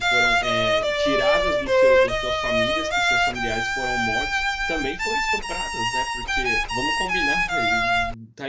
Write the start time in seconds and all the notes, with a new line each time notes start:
0.00 F5
0.42 D#5
0.82 D5
1.66 C5
2.08 D#5
2.91 F5
3.34 G5
4.98 A5
5.42 A#5
6.27 G5
6.44 G#5
6.69 A#5
7.08 G#5
7.48 F5